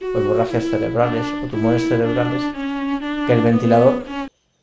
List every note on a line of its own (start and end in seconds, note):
0.01 0.49 F#4
0.49 0.99 E4
1.00 1.50 D4
1.53 2.03 E4
2.03 2.53 D4
2.53 3.00 C#4
3.00 3.50 D4
3.52 4.02 B3
4.06 4.28 C#4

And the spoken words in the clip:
o hemorragias cerebrales o tumores cerebrales, que el ventilador